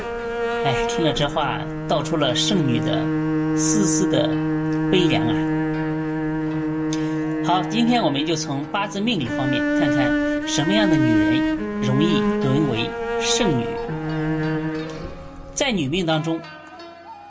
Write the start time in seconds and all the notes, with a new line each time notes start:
0.00 A#3
1.18 D#3
9.28 D4
10.42 D#4
11.58 G#3
12.73 A#3
13.88 D#3